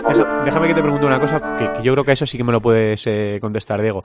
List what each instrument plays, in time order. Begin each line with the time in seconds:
0.00 bassoon A#3, clarinet D4, oboe F4, flute D5
0.24 bassoon A3
0.47 bassoon G3, oboe A#4, flute E5
0.92 bassoon A3, clarinet C#4, oboe A4
1.18 oboe G4
1.36 bassoon D3, clarinet A3, oboe F#4, flute D5